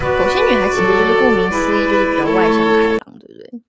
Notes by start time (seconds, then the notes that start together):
0.00 B3 F#4 B4 D5
0.75 F#3 A4
1.50 G#3 E4 B4
2.25 A3 A4 C#5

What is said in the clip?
狗系女孩其实就是顾名思义，就是比较外向开朗，对不对？